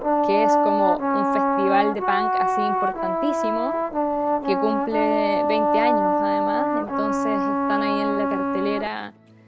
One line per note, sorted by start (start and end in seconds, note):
0.00 0.98 D4
0.98 1.96 C#4
1.97 2.94 F#4
2.94 3.92 E4
3.92 4.41 D4
4.41 4.90 C#4
4.90 6.86 D4
6.89 8.85 C#4